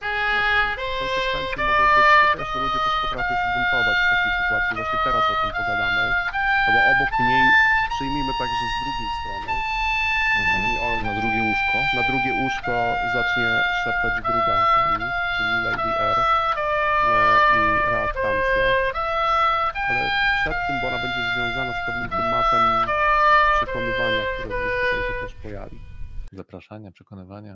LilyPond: \new Staff \with { instrumentName = "oboe" } { \time 4/4 \tempo 4 = 76 gis'4 c''4 d''4 dis''4 | f''2 dis''4 f''4 | g''4 a''4 ais''2 | a''2 g''2 |
f''2 e''4 f''4 | e''4 d''2 c''4 | e''4 g''4 f''2 | e''4 d''4 c''4 b'4 | }